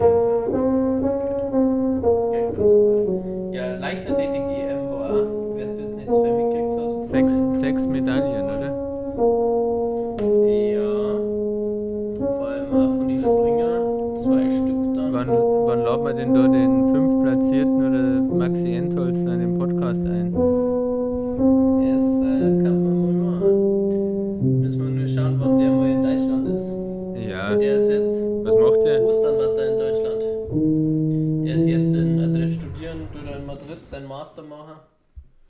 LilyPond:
\new Staff \with { instrumentName = "tuba" } { \time 4/4 \tempo 4 = 59 ais8 c'8 cis'8 c'8 ais8 gis8 fis4 | cis'4 gis4 ais4 c'4 | cis'4 ais4 gis2 | cis'8 c'8 ais4 c'4 ais4 |
c'2 f2 | b4 c'4 f4 g4 | c4 c'4 fis4 gis4 | a2 dis4 e4 | }